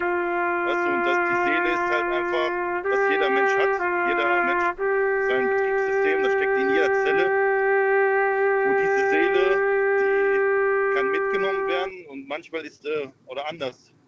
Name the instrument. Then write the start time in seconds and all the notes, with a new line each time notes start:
trumpet
0.00 F4
2.84 G4
3.79 F4
4.78 G4